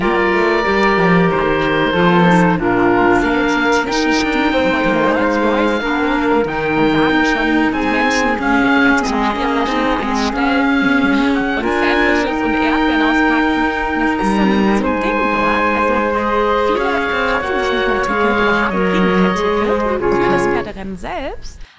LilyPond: <<
  \new Staff \with { instrumentName = "oboe" } { \time 4/4 \tempo 4 = 93 d''2 c''2 | ais'4 f''4 g''2 | f''2 g''2 | gis''4 f''4 dis''2 |
f''4. fis''8 gis''4 g''4~ | g''2 ais''4 gis''4~ | gis''4 dis''4 f''4 fis''4 | f''4 dis''2 cis''4 | }
  \new Staff \with { instrumentName = "flute" } { \time 4/4 ais'2. a'4 | f'4 ais'2 c''4~ | c''4 ais'2. | gis'1~ |
gis'2 ais'2~ | ais'2. c''4~ | c''2 cis''2~ | cis''2~ cis''8 c''8 gis'4 | }
  \new Staff \with { instrumentName = "clarinet" } { \time 4/4 f'4 g'2 f'8 dis'8 | d'2 dis'2~ | dis'4 d'4 dis'2~ | dis'4 cis'4 c'8 cis'8 dis'8 c'8 |
cis'2 f'4 dis'4~ | dis'1~ | dis'4 gis'2 fis'4 | gis'4 ais'4 gis'8. fis'16 f'4 | }
  \new Staff \with { instrumentName = "cello" } { \time 4/4 ais8 a8 g8 f8 dis4 f4 | ais,4 ais4 dis'8 d'8 c'8 ais8 | gis4 ais4 dis4 dis'4 | c'4 cis'4 gis8 ais8 c'8 gis8 |
cis'2 d'4 dis'4~ | dis'2 g4 gis4~ | gis2 cis'8 c'8 ais4 | gis4 fis4 gis4 cis4 | }
>>